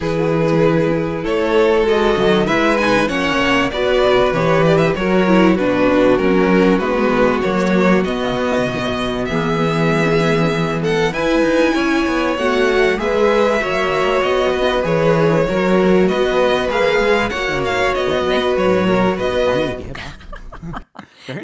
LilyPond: <<
  \new Staff \with { instrumentName = "violin" } { \time 4/4 \tempo 4 = 97 b'2 cis''4 dis''4 | e''8 gis''8 fis''4 d''4 cis''8 d''16 e''16 | cis''4 b'4 ais'4 b'4 | cis''4 dis''2 e''4~ |
e''4. fis''8 gis''2 | fis''4 e''2 dis''4 | cis''2 dis''4 f''4 | fis''8 f''8 dis''4 cis''4 dis''4 | }
  \new Staff \with { instrumentName = "violin" } { \time 4/4 gis'2 a'2 | b'4 cis''4 b'2 | ais'4 fis'2.~ | fis'2. gis'4~ |
gis'4. a'8 b'4 cis''4~ | cis''4 b'4 cis''4. b'8~ | b'4 ais'4 b'2 | cis''4. b'4 ais'8 b'4 | }
  \new Staff \with { instrumentName = "viola" } { \time 4/4 e'2. fis'4 | e'8 dis'8 cis'4 fis'4 g'4 | fis'8 e'8 d'4 cis'4 b4 | ais4 b2.~ |
b2 e'2 | fis'4 gis'4 fis'2 | gis'4 fis'2 gis'4 | fis'1 | }
  \new Staff \with { instrumentName = "cello" } { \time 4/4 e2 a4 gis8 fis8 | gis4 ais4 b4 e4 | fis4 b,4 fis4 gis4 | fis4 b4 b,4 e4~ |
e2 e'8 dis'8 cis'8 b8 | a4 gis4 ais4 b4 | e4 fis4 b4 ais8 gis8 | ais4 b4 fis4 b4 | }
>>